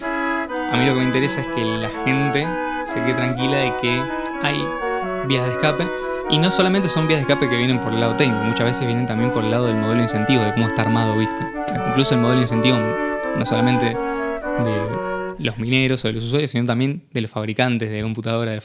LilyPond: <<
  \new Staff \with { instrumentName = "flute" } { \time 4/4 \tempo 4 = 125 e''4 fis''4 gis''2 | fis''4 gis''4 e''4 fis''4 | gis''2 fis''8 e''8 dis''4 | b'4 fis''4 gis''2 |
fis''1 | e''4 fis''4 a''2 | fis''4 e''4 d''2 | g''4 fis''8 e''8 d''4 cis''4 | }
  \new Staff \with { instrumentName = "oboe" } { \time 4/4 gis'4 b'2~ b'8 cis''16 dis''16 | cis''4 b'4 gis'4 b'4~ | b'4 cis''2 b'4~ | b'4 ais'4 dis''4 cis''4 |
ais'2. b'4 | a'1~ | a'8 d''8 cis''4 a'2 | b'4 cis''4 fis'8 gis'8 ais'4 | }
  \new Staff \with { instrumentName = "clarinet" } { \time 4/4 e'4 dis'4 e'2~ | e'4 dis'4 e'4 fis'4 | e'2 fis'2~ | fis'2. f'4 |
cis'2. d'4 | e'4 d'4 e'8 d'8 e'4 | d'8 a'4 g'8 fis'4. e'8 | d'4 cis'4 d'8 e'8 fis'4 | }
  \new Staff \with { instrumentName = "bassoon" } { \time 4/4 cis'4 b8 a8 gis8 fis8 e4 | a4 b4 cis'4 dis'4 | e'8 dis'8 cis'8 b8 ais8 fis8 b8 cis'8 | dis'8 e'8 dis'8 cis'8 b4 cis'4 |
fis2. b4 | cis'4 d'4 cis'2 | d'8 fis8 a4 d4 d'8 c'8 | b4 ais4 b4 fis4 | }
>>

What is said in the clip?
a mí lo que me interesa es que la gente se quede tranquila de que hay vías de escape, y no solamente son vías de escape que vienen por el lado técnico, muchas veces vienen también por el lado del modelo de incentivos, de cómo está armado Bitcoin. Sí. Incluso el modelo de incentivos, no solamente de los mineros o de los usuarios, sino también de los fabricantes de computadoras, de los